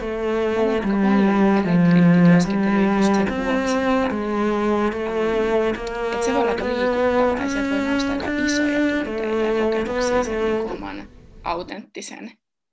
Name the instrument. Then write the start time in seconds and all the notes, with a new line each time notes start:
cello
0.00 A3
0.83 G3
1.64 F3
2.44 G3
3.29 C4
4.10 G#3
4.92 A3
5.75 A#3
6.60 B3
7.37 C#4
8.25 D4
9.05 A3
9.86 B3
10.25 A3